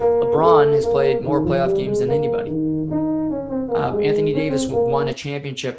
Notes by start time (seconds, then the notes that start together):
0.00 A#3
0.42 A3
0.82 A#3
1.24 D#3
1.44 F3
1.64 G3
1.85 G#3
2.08 A#3
2.47 D#3
2.90 D#4
3.30 C#4
3.49 C4
3.68 A#3
3.92 G#3
4.34 C#4
4.49 C4
4.72 A#3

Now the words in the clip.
LeBron has played more playoff games than anybody. Uh, Anthony Davis won a championship